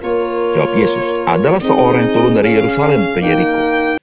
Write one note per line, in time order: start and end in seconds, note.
0.00 1.61 A#3
0.00 1.60 F4
0.00 1.61 A#4
0.00 1.59 C#5
1.59 2.37 C4
1.59 2.40 D#4
1.59 3.20 G#4
1.59 2.39 D#5
2.37 3.17 C#4
2.37 3.22 F5
3.17 3.97 A#3
3.17 3.98 D#4
3.17 3.98 A#4
3.17 3.98 G5